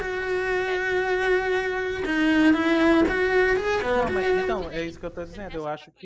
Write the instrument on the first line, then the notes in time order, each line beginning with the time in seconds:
cello
0.00 F#4
2.05 D#4
2.53 E4
3.08 F#4
3.56 G#4
3.82 B3
4.08 F#4